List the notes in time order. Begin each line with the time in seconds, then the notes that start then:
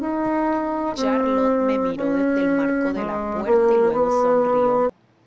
0.00 D#4
0.96 C4
1.96 C#4
2.95 G#3
3.45 A#3
3.92 B3